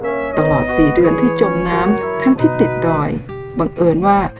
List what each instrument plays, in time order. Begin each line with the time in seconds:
0.00 tuba A#3, trombone C#4, horn C#5, trumpet E5
0.32 tuba B3, trombone D#4, trumpet D#5
0.67 trombone F#4, horn B4
0.98 tuba E3, trombone G#4, trumpet C#5
1.40 trombone C#4
1.69 tuba F#3, trombone F#4, horn A#4
2.01 trombone E4
2.37 tuba B2, trombone D#4, horn F#4, trumpet B4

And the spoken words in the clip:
ตลอดสี่เดือนที่จมน้ำทั้งที่ติดดอยบังเอิญว่า